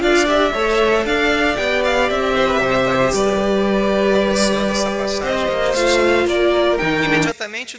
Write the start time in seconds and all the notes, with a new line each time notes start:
0.00 D4 F4 D5 F5
0.26 G4 E5
0.53 A3 A4 C#5
1.04 D4 D5 F5
1.56 B3 G4 G5
1.84 F5
2.09 C4 E5
2.35 C5
2.47 B4
2.59 C3 C5
3.14 G3 B4 D5
5.22 C4 C5 D#5
5.48 A#3
5.74 A3 F4 F5
6.26 A#3 A#4 D5
6.77 D#3 D#4 G5
7.04 D4